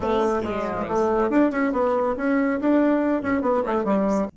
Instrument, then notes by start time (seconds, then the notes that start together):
bassoon
0.00 A3
0.43 G#3
0.88 A3
1.30 D4
1.51 C#4
1.72 B3
2.16 C#4
2.60 D4
3.22 C#4
3.41 B3
3.66 A3
3.84 G3